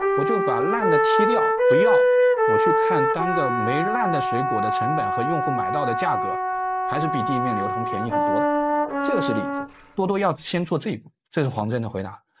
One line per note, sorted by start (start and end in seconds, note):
0.00 0.79 G4
0.80 1.58 A4
1.58 2.36 B4
2.36 3.15 A4
3.18 8.10 F#4
8.10 8.89 D4
8.89 9.67 C#4